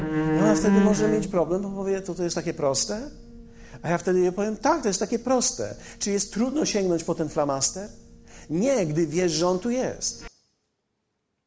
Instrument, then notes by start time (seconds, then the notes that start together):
cello
0.00 D#3
0.60 G3
0.94 D#3
1.24 A#3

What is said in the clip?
I ona wtedy może mieć problem, bo powie, to to jest takie proste? A ja wtedy jej powiem, tak, to jest takie proste. Czy jest trudno sięgnąć po ten flamaster? Nie, gdy wiesz, że on tu jest.